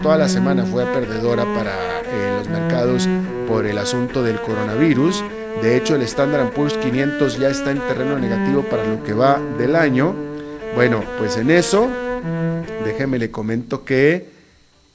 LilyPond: \new Staff \with { instrumentName = "cello" } { \time 4/4 \tempo 4 = 147 fis2 b8 ais8 gis4 | ais4 b4 e4 fis4 | b,4 b4 ais4 b8 a8 | gis4 a2 b4 |
a4 d'4 cis'4 b8 a8 | g4 a4 d2~ | d2 a4 b4 | ais4 b4 e4 a4 | }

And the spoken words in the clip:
toda la semana fue perdedora para eh, los mercados por el asunto del coronavirus, de hecho el Standard Poor's 500 ya está en terreno negativo para lo que va del año. Bueno, pues en eso, déjeme le comento que